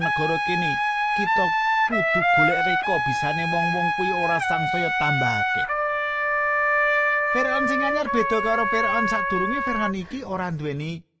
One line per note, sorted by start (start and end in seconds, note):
0.00 1.26 G#5
1.26 1.89 A5
1.91 2.21 E5
2.21 2.50 F5
2.50 2.82 F#5
2.82 4.40 G#5
4.40 5.66 F#5
5.68 8.05 D5
8.06 9.95 C#5